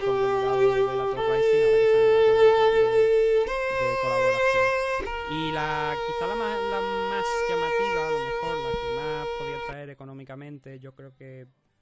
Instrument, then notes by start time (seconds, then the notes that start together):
violin
0.00 G4
1.16 A4
3.46 C5
5.04 A#4